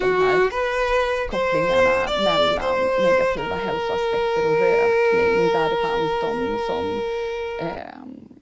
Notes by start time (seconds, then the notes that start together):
0.00 F#4
0.51 B4
1.32 C5
2.07 D5
2.60 C5
3.36 A#4